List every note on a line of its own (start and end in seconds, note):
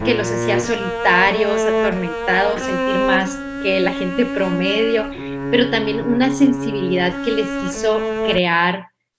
0.00 0.63 A#2
0.63 1.28 A#3
1.29 1.92 A3
1.92 2.57 A#3
2.59 3.21 C4
3.21 5.14 C#4
5.17 7.10 C#3
7.10 7.74 C#4
7.74 8.38 A3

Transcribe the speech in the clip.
que los hacía solitarios, atormentados, sentir más que la gente promedio, pero también una sensibilidad que les hizo crear